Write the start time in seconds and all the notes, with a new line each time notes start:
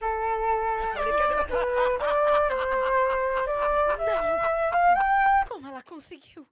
0.01 A4
0.96 D5
1.49 B4
2.00 D5
2.49 C5
3.47 D5
3.97 E5
4.72 F5
4.95 G5